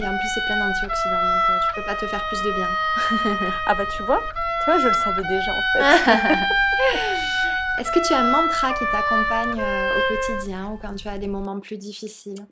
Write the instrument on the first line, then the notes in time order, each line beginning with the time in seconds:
oboe
0.00 F#5
0.88 E5
1.72 D#5
4.34 E5
5.22 F#5
6.09 G5
6.94 F#5
7.84 E5
8.68 D5
9.57 C5